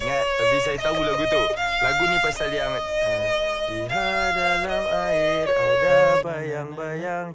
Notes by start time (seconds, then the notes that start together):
0.00 C#5
0.79 D#5
1.56 F5
2.36 D#5
3.89 F5
4.69 D#5
5.45 C#5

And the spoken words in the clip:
ingat tapi saya tahu lagu tu. Lagu ni pasal yang uh, di dalam air ada bayang-bayang